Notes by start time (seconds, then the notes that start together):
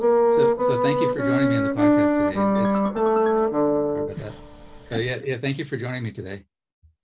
0.00 A#3
0.56 B3
1.17 C#4
1.76 D4
2.34 G3
2.93 A3
3.50 D3